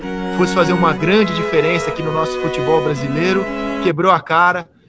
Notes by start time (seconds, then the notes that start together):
0.00 F#3 C#4 A#4 F#5
0.95 G#3 G#4 B4 E5
1.48 A#3
1.95 B3 F#4 D#5
2.94 G#3 B3 E5
3.45 C#4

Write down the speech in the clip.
fosse fazer uma grande diferença aqui no nosso futebol brasileiro, quebrou a cara.